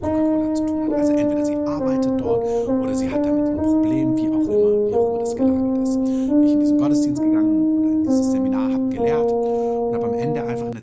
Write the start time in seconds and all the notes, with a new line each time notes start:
0.02 D#4
0.90 D4
1.79 C4
2.25 A#3
2.66 C4
3.11 D4
3.57 D#4
4.47 G#3
4.92 A#3
5.38 C4
6.28 D4
7.16 D#4
8.06 C4
8.96 A#3